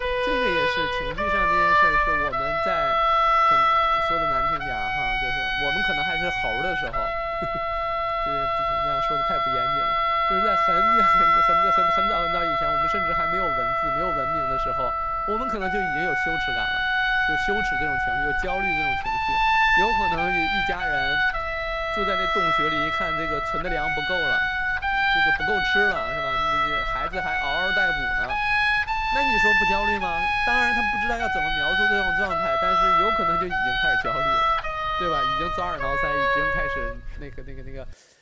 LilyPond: \new Staff \with { instrumentName = "oboe" } { \time 4/4 \tempo 4 = 52 b'4 d''4 e''2 | fis''2 e''2~ | e''1~ | e''4. fis''2~ fis''8 |
g''8 a''4 g''8 fis''8 e''4.~ | e''8 fis''4 g''8 fis''8 e''4 fis''8~ | fis''8 gis''8 a''4 gis''4 fis''4 | e''4 fis''8 e''8 dis''4 cis''4 | }